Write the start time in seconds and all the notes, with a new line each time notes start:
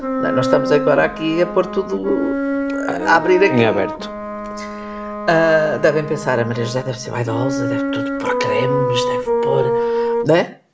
0.00 C4
1.00 G#3
2.01 C#4
2.99 D#4
3.98 G#3
7.24 C#4
8.22 B3
9.25 A#3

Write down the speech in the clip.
Não, Nós estamos agora aqui a pôr tudo a abrir aqui. Em aberto. Ah, devem pensar, a Maria José deve ser vaidosa, deve tudo pôr cremes, deve pôr. Né?